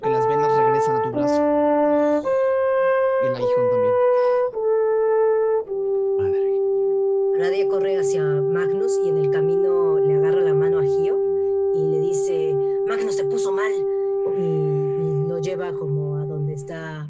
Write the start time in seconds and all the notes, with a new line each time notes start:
0.02 A4
1.14 D4
2.23 C5
3.39 B4
4.53 A4
5.67 G4